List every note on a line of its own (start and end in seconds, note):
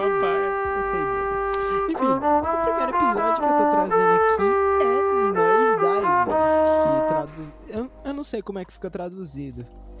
0.00 1.92 G4
1.98 2.21 C4
2.21 2.43 D4
2.43 2.91 E4
2.92 3.16 F4
3.17 3.39 E4
3.39 3.87 D4
3.90 4.38 A4
4.38 5.34 G4
5.34 5.78 A4
5.78 6.02 G4
6.02 6.26 F4
6.30 7.26 D#4